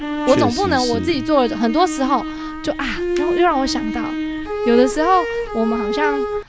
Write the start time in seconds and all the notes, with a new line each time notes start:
0.00 D4
0.50 D#4
2.96 F4
3.49 D#4
4.45 G#4
4.97 A#4
5.46 G#4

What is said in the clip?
我总不能我自己做了，很多时候就啊，然后又让我想到，有的时候我们好像